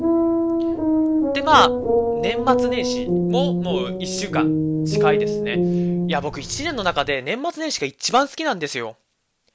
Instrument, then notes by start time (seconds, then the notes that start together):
tuba
0.00 E4
0.77 D#4
1.21 C#4
1.52 B3
1.84 A#3
2.46 B3
3.06 F3
3.68 F#3
4.29 D#3
4.91 G#3
5.52 F3